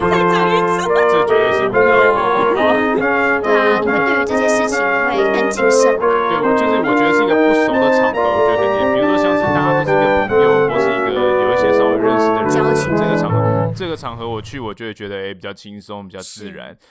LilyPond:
<<
  \new Staff \with { instrumentName = "trumpet" } { \time 4/4 \tempo 4 = 140 c''2 d''4 dis''4 | f''4 cis''4 dis''4 f''4 | dis''4 f''4 dis''4 f''4 | dis''4 f''8 dis''8 cis''4 c''4 |
f''4 g''4 a''4 ais''4~ | ais''4 a''2 g''4 | fis''4 e''4 d''2 | cis''4 b'2 a'4 | }
  \new Staff \with { instrumentName = "horn" } { \time 4/4 a'2 ais'2 | c''4 ais'4 gis'2~ | gis'1 | ais'4 c''4 ais'4. a'8 |
ais'2 c''4 d''4~ | d''2~ d''8 c''8 b'4 | a'4 g'8 fis'4. e'4~ | e'4 fis'4 e'8 d'8 cis'4 | }
  \new Staff \with { instrumentName = "trombone" } { \time 4/4 f'2. g'4 | f'2 dis'4 cis'4 | c'4 cis'4 dis'4 cis'4~ | cis'4 c'4 f'4 dis'4 |
f'4 dis'2 f'4 | g'2 fis'4 d'4 | c'4 cis'4 b2 | a2 gis4 e4 | }
  \new Staff \with { instrumentName = "tuba" } { \time 4/4 f2 ais4 a8 g8 | a4 ais4 c'4 cis'4 | gis4 cis'4 c'4 cis'4 | g4 a4 ais4 c'4 |
d'4 dis'4 c'4 ais8 a8 | ais8 c'8 d'4 d4 g4 | a4 ais4 b4 gis4 | a4 d4 e4 a,4 | }
>>